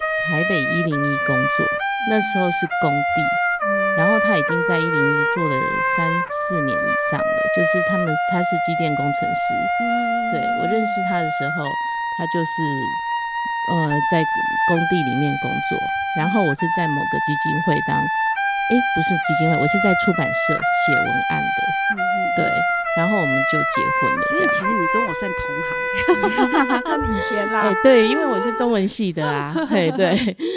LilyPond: \new Staff \with { instrumentName = "trumpet" } { \time 4/4 \tempo 4 = 67 dis''4 d''4 g''4 f''4 | d''4 ais'4 c''4 d''4 | dis''4 f''2.~ | f''4 ais''2~ ais''8 a''8~ |
a''8 g''2 a''4.~ | a''8 g''4 f''4 e''8 f''8 g''8~ | g''8 f''4 e''4 c''8 d''8 c''8 | b'2 a'2 | }